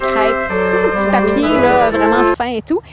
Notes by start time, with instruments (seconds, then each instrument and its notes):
0.00 bassoon C4, viola G4, trumpet C5, flute E5
0.48 bassoon F#3, viola A4, flute D5
0.92 bassoon G3, viola G4
1.41 bassoon E3, viola G#4, trumpet B4, flute E5
1.67 flute D5
1.90 bassoon A3, viola E4, trumpet A4, flute C5
2.15 viola F4